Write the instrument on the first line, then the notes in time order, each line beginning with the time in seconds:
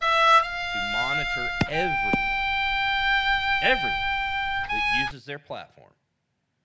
oboe
0.01 E5
0.42 F5
1.73 G5
4.68 G#5